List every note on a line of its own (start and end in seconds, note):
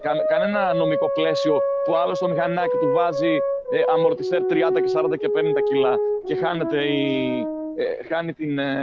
0.00 0.52 D#5
0.52 2.59 C#5
2.59 3.09 B4
3.09 3.61 C#5
3.64 4.16 B4
4.16 5.17 F#4
5.17 6.21 G#4
6.23 6.50 F#4
6.51 6.76 E4
6.76 7.80 D#4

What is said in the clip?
κα, κανένα νομικό πλαίσιο που άλλο στο μηχανάκι του βάζει ε, αμορτιστέρ 30 και 40 και 50 κιλά και χάνεται η, ε, χάνει την, ε,